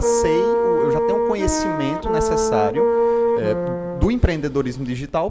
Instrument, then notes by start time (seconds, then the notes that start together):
bassoon
0.00 A#3
1.37 D#4
2.03 A3
2.74 A#3
3.41 F3